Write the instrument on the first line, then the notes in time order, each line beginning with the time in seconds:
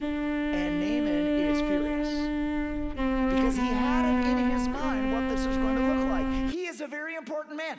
viola
0.00 D4
2.96 C4
3.55 B3
4.80 C4